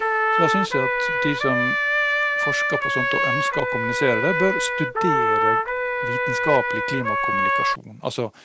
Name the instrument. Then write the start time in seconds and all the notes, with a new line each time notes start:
trumpet
0.00 A4
0.71 B4
1.39 D5
2.80 C#5
3.52 B4
4.95 A4
5.66 B4
7.04 C#5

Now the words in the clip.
Så da syns jeg at de som forsker på sånt og ønsker å kommunisere det, bør studere vitenskapelig klimakommunikasjon, altså